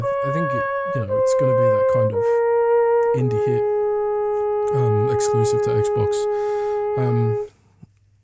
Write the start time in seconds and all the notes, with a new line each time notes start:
0.00 C#5
1.08 C5
2.12 A#4
3.18 G#4